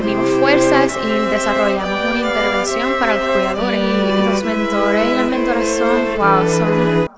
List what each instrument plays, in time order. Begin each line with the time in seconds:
0.00 cello C3, viola E4, violin G4 C5
0.88 cello C4, viola G4, violin C5 E5
1.78 cello B3, violin D5 G5
2.23 violin F5
2.65 cello C4, violin C5 E5
3.54 cello G3, violin B4 D5
3.99 viola F#4
4.42 cello G#3, viola E4, violin E5
5.30 cello A3, violin C5
5.78 violin A4
6.20 cello E3, viola D4, violin B4
6.66 violin G#4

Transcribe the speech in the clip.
unimos fuerzas y desarrollamos una intervención para los cuidadores. Y los mentores y las mentoras son, wow, son